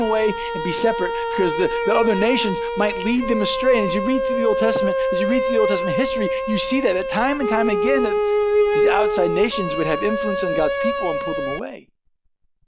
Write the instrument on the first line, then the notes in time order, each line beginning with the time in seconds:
violin
0.00 A#4
3.19 C5
7.39 G#4
9.50 C#5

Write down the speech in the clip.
away and be separate because the, the other nations might lead them astray. And as you read through the Old Testament, as you read through the Old Testament history, you see that, that time and time again that these outside nations would have influence on God's people and pull them away.